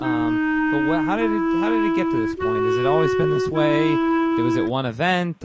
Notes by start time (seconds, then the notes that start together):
0.00 D#4
1.17 E4
2.37 F#4
3.51 E4